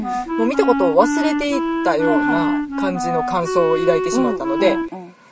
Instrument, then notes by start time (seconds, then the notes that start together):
clarinet
0.00 B3
0.25 E4
0.49 C#4
0.96 D4
1.49 E4
1.95 D4
2.67 C#4
2.91 B3
3.42 F#4
4.39 E4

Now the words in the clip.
もう見たことを忘れていったようない感じの感想を抱いてしまったので、うんうんうん。